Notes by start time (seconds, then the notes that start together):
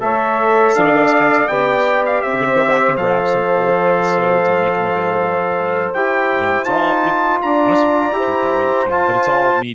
0.00 A3 A4 C#5 E5
0.74 D4 D5 F5
1.47 B3 G4 G5
2.06 F5
2.21 C4 C5 E5
2.96 F3 A4 F5
5.93 E4 G4 G5
6.64 D#4 F4 A5
7.41 D4 D5 A#5
8.12 E4 G4
8.18 C5
8.88 F4 A5